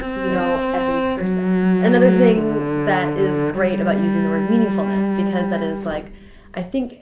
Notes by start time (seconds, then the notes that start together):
0.00 C4
1.20 F#3
2.36 D3
3.55 G3